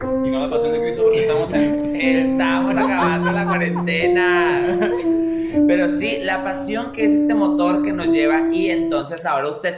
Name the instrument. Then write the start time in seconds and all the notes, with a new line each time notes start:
tuba
0.01 C4
0.50 A#3
0.97 A3
1.51 D4
2.00 C4
3.00 F3
4.01 F4
5.00 E4
5.53 D4
6.00 C#4
6.99 D4
8.02 E4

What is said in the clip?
Y no la pasión de Cristo porque estamos en... Estamos acabando la cuarentena. Pero sí, la pasión que es este motor que nos lleva y entonces ahora usted